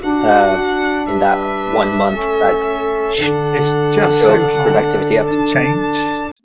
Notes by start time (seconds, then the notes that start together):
0.00 D4 F#4 F#5
1.06 G3 B4 E5
2.10 A3 C#4 A4
3.17 D3 D4 F#5
5.26 D4 A5